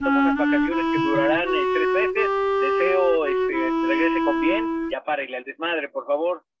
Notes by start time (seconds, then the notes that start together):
0.00 C#4
0.34 D4
0.69 E4
1.43 F#4
2.13 G4
3.21 F#4
3.50 E4